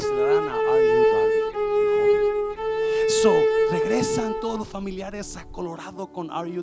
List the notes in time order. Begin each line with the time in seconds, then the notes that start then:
0.00 G#4
0.51 A4
1.52 G#4
2.55 A4